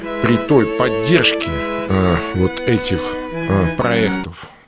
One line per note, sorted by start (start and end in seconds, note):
0.00 0.45 G#3
0.00 2.84 E4
0.00 0.47 B4
0.00 0.48 E5
0.45 1.39 A3
0.45 1.41 A4
0.45 1.19 C#5
1.19 1.41 D5
1.41 1.89 G#3
1.41 1.89 B4
1.41 1.87 E5
1.87 2.36 A3
1.87 2.36 C#5
1.87 3.29 F#5
2.37 3.31 B3
2.37 4.02 B4
2.84 3.31 D#4
3.31 3.78 E3
3.31 3.55 E4
3.31 3.79 G#5
3.55 3.78 D#4
3.78 4.24 F#3
3.78 4.24 C#4
3.78 4.24 F#5
4.04 4.24 A#4